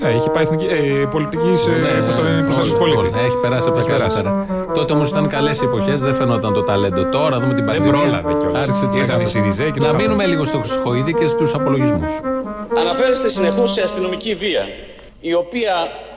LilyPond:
\new Staff \with { instrumentName = "bassoon" } { \time 4/4 \tempo 4 = 135 dis2 gis4 ais4 | c'4 cis'4 ais4 b4 | e4 a8 g8 fis8 e8 d8 g8 | a8 b8 g8 c'4 b4 c'8~ |
c'8 cis'4 d'4 d4 g8~ | g8 f8 g8 gis8 ais8 c'8 cis'8 dis'8 | c'8 gis8 ais4 c'8 d'8 dis'8 c'8 | gis8 ais8 c'4 g4 gis4 | }